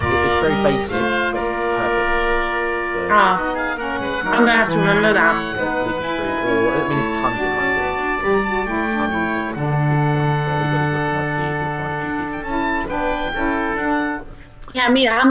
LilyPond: <<
  \new Staff \with { instrumentName = "oboe" } { \time 4/4 \tempo 4 = 135 d''4 dis''4 f''4 d''4~ | d''2.~ d''8 dis''8 | f''8 fis''2 gis''4 fis''8~ | fis''4. gis''2 a''8~ |
a''2~ a''8 b''16 ais''16 a''8 g''8~ | g''4. fis''2~ fis''8~ | fis''2.~ fis''8. g''16 | a''4 g''2 fis''4 | }
  \new Staff \with { instrumentName = "oboe" } { \time 4/4 ais'2 c''4 ais'4~ | ais'2.~ ais'8 fis'8 | gis'8 ais'8 b'8 ais'4 b'8 cis''16 b'16 cis''8~ | cis''8 b'2 cis''4.~ |
cis''8 d''2.~ d''8~ | d''8 cis''4 a'2~ a'8~ | a'1~ | a'4 b'4 a'2 | }
  \new Staff \with { instrumentName = "saxophone" } { \time 4/4 f'4 g'4 f'2~ | f'2.~ f'8 dis'8~ | dis'8 cis'4 dis'4 e'4.~ | e'8 dis'4 e'2~ e'8~ |
e'8 fis'2 g'8 fis'8 e'8 | d'8 e'4 d'2~ d'8~ | d'1 | e'4 d'4 e'4 d'4 | }
  \new Staff \with { instrumentName = "double bass" } { \time 4/4 ais4 g4 a4 ais4~ | ais2.~ ais8 b8~ | b8 ais8 gis8 fis4 e4 a8~ | a8 b4 e'8 dis'8 cis'8 b8 a8~ |
a8 d'8 cis'8 b8 d'8 g4 a8~ | a4. d2~ d8~ | d2. d'4 | cis'4 b4 cis'4 d'4 | }
>>